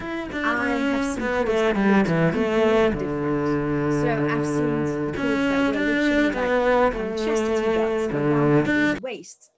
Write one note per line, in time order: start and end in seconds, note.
0.00 0.29 E4
0.32 0.57 D4
0.57 1.16 C#4
1.20 1.47 B3
1.47 1.75 A3
1.75 2.04 G3
2.07 2.33 E3
2.33 2.92 A3
2.93 5.13 D3
5.16 5.74 C#4
5.74 6.33 D4
6.33 6.91 B3
6.92 8.10 A3
8.11 8.65 D3
8.65 8.95 D4